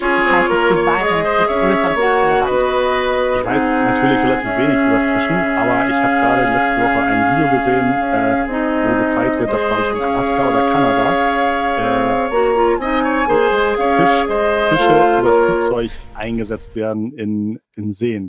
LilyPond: <<
  \new Staff \with { instrumentName = "flute" } { \time 4/4 \tempo 4 = 122 cis''2 dis''4 e''4 | fis''4 dis''2 fis''4~ | fis''4 e''2. | f''1~ |
f''4~ f''16 dis''2~ dis''8.~ | dis''16 f''2.~ f''8.~ | f''4 ais''4 gis''2 | f''4 dis''4 f''4 cis''4 | }
  \new Staff \with { instrumentName = "oboe" } { \time 4/4 gis'4 ais'8 cis''4 c''8 cis''4~ | cis''4 b'2 gis'4~ | gis'1~ | gis'1~ |
gis'2.~ gis'16 c''8.~ | c''16 cis''2.~ cis''8.~ | cis''2 dis''8 cis''8 c''4 | cis''4 c''2 ais'4 | }
  \new Staff \with { instrumentName = "clarinet" } { \time 4/4 f'2 gis'2 | fis'2. dis'4~ | dis'4 cis'2.~ | cis'1~ |
cis'4~ cis'16 dis'2 gis'8.~ | gis'1~ | gis'4 fis'8 f'8 dis'4 gis'4~ | gis'2 f'2 | }
  \new Staff \with { instrumentName = "bassoon" } { \time 4/4 cis'8 c'8 ais4 gis4 cis'4 | ais4 b2 c'4~ | c'4 cis'2 cis4~ | cis1~ |
cis16 cis'4 c'2 gis8.~ | gis16 cis'2.~ cis'8. | c'4 ais4 c'4 ais8 gis8 | cis'4 gis4 a4 ais4 | }
>>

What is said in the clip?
Das heißt, es geht weiter und es wird größer und es wird relevanter. Ich weiß natürlich relativ wenig übers Fischen, aber ich habe gerade letzte Woche ein Video gesehen, äh, wo gezeigt wird, dass, glaube ich, in Alaska oder Kanada äh, Fisch, Fische übers Flugzeug eingesetzt werden in, in Seen.